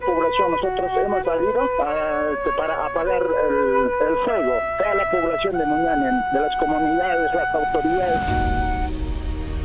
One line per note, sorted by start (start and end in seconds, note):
0.00 0.62 B4
0.62 1.23 F#4
1.23 1.85 B4
1.86 3.05 C#5
3.05 4.27 B4
4.27 5.49 E5
5.52 8.89 F#5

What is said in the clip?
población, nosotros hemos salido este, para apagar el, el fuego. Toda la población de Muñani, de las comunidades autoridades.